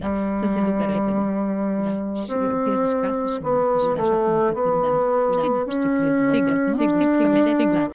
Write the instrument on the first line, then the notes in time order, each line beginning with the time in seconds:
bassoon
0.02 G3
2.27 C4
3.43 B3
3.96 A3
4.53 B3
5.66 C#4
6.76 D4